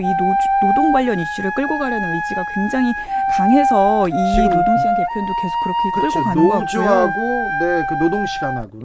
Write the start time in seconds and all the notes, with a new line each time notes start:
0.00 G5
1.02 G#5
3.06 G5
4.09 F5
5.07 A#5
6.36 A5
6.58 G5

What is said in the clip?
이 노, 노동 관련 이슈를 끌고 가려는 의지가 굉장히 강해서 이 노동 시간 개편도 계속 그렇게 그렇죠. 끌고 가는 거고요. 노조하고 네, 그 노동 시간하고.